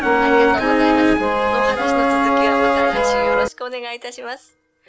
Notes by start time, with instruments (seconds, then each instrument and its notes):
0.00 bassoon A#3, cello C#4, saxophone A#4, trumpet F#5
0.58 bassoon C4, cello D#4, saxophone G#4, trumpet G#5
1.16 bassoon G#3, cello G#4, saxophone C5
1.76 bassoon C#4, saxophone C#5, trumpet F5
2.92 bassoon G#3, saxophone B4